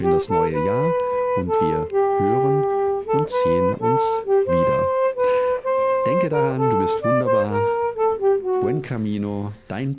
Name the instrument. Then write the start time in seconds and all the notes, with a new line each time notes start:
saxophone
0.00 G4
0.28 A4
0.52 B4
1.44 A4
1.88 G4
3.04 A4
3.29 B4
3.79 A4
4.23 G4
4.45 C5
5.14 B4
5.63 C5
6.29 A#4
6.56 A4
7.00 D5
7.23 C5
7.49 A#4
7.94 A4
8.17 G4
8.40 F#4